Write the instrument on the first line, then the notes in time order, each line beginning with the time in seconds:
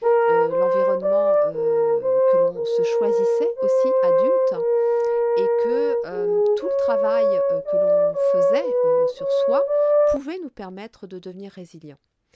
horn
0.02 A#4
0.49 C5
1.02 D5
1.54 A#4
2.01 C5
2.55 A#4
3.56 C5
4.54 A#4
6.11 G#4
6.59 C#5
7.65 D5
8.13 C#5
8.61 B4
9.17 C#5
9.67 D5